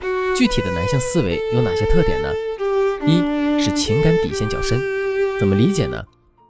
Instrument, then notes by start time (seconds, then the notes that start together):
violin
0.02 F#4
0.42 B4
1.30 A4
2.57 G4
3.00 D4
3.86 A4
4.29 G4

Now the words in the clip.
具体的男性思维有哪些特点呢？一是情感底线较深，怎么理解呢？